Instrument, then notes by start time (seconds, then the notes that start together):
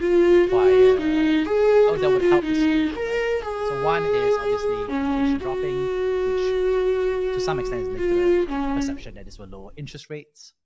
viola
0.00 F4
0.48 F#4
0.98 D#4
1.45 G#4
1.96 F#4
2.20 F4
2.42 D#4
2.96 A#4
3.42 G#4
4.88 C#4
5.40 F#4
7.98 F4
8.47 C#4